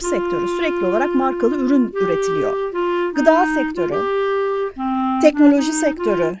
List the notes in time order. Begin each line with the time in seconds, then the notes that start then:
0.01 F4
1.92 G4
2.72 F4
3.12 D#4
3.74 F4
3.90 G4
4.76 C4
5.32 D4
5.54 D#4
5.95 F4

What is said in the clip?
sektörü sürekli olarak markalı ürün üretiliyor. Gıda sektörü Teknoloji sektörü,